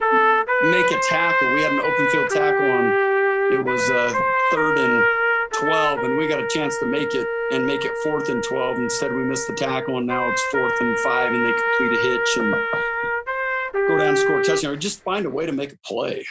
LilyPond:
\new Staff \with { instrumentName = "trumpet" } { \time 4/4 \tempo 4 = 131 a'4 b'4 c''2 | b'4 g'2. | b'4 c''4 ais'2 | a'4 ais'2.~ |
ais'1~ | ais'2 c''4 ais'4~ | ais'1~ | ais'4 c''4 g'2 | }